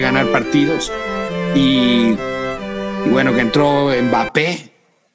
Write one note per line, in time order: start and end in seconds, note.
0.00 0.41 G3
0.00 0.21 G4
0.00 0.20 A#4
0.00 0.43 D5
0.20 0.40 F4
0.20 0.41 A4
0.40 0.65 C4
0.40 0.84 E4
0.40 0.86 G4
0.40 0.86 G5
0.66 0.87 B3
0.85 1.05 A3
0.85 1.72 A4
0.85 1.72 C5
0.85 1.29 E5
1.05 1.26 G3
1.28 1.71 F3
1.28 2.16 D5
1.72 2.13 G3
1.72 4.29 G4
1.72 2.15 B4
2.13 2.56 C3
2.13 2.56 C5
2.13 2.58 E5
2.56 3.44 G3
2.56 3.85 B4
2.56 3.88 D5
3.44 3.65 G4
3.68 3.85 F4
3.85 4.28 E4
3.85 4.29 C5
3.85 4.29 G5